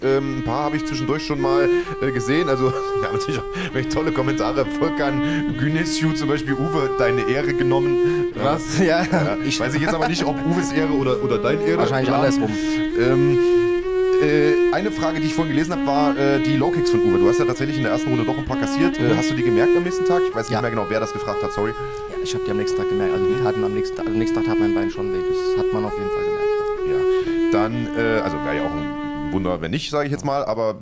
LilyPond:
\new Staff \with { instrumentName = "viola" } { \time 4/4 \tempo 4 = 65 dis'4. f'8 g'2 | dis'4 d'4 dis'4 g'4 | f'4 dis'2 cis'4 | gis4 cis'8 dis'8 f'4 fis'8 f'8 |
dis'4 cis'8 dis'8 f'4 dis'4 | cis'8 dis'8 f'8 fis'8 gis'2 | fis'2 e'4 fis'4 | gis'4 fis'8 e'8 d'2 | }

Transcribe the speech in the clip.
Ähm, ein paar habe ich zwischendurch schon mal gesehen. Also, wir haben natürlich auch welche tolle Kommentare. Volkan Günescu zum Beispiel, Uwe, deine Ehre genommen. Was? Ja, Ja, ich weiß ich jetzt aber nicht, ob Uwes Ehre oder, oder dein Ehre. wahrscheinlich Ja. andersrum. Ähm, äh, eine Frage, die ich vorhin gelesen habe, war äh, die Low Kicks von Uwe. Du hast ja tatsächlich in der ersten Runde doch ein paar kassiert. Äh, hast du die gemerkt am nächsten Tag? Ich weiß nicht Ja. mehr genau, wer das gefragt hat, sorry. Ja, ich habe die am nächsten Tag gemerkt. Also die taten am nächsten, Tag- am nächsten Tag tat mein Bein schon weh. Das hat man auf jeden Fall gemerkt. Ja. Ja, dann, äh, also wäre ja auch ein Wunder, wenn nicht, sage ich jetzt mal, aber